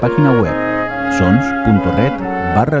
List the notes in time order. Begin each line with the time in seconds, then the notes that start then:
0.00 A#3 F4 A#4 C#5
0.42 C4 D#4 G#4 D#5
0.87 C#4 F5
1.74 C#3 B4
2.17 F#3 A4 F#5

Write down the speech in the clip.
página web, sons.red barra